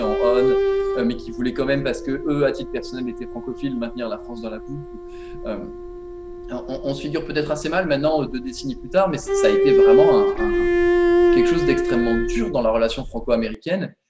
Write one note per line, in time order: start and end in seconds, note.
0.00 1.07 G4
1.07 9.25 F4
9.26 10.35 G4
10.36 12.55 F4